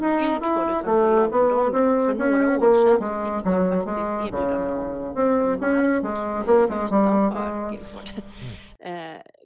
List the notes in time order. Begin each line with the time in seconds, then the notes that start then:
0.00 D#4
0.40 E4
0.85 A3
1.31 B3
1.71 C4
2.18 C#4
2.59 A#3
2.99 G#3
3.44 F#3
3.85 G#3
4.31 C#3
5.14 C4
5.60 C#4
6.02 G#3
6.46 A#3
6.69 G#3
6.89 G3
7.32 G#3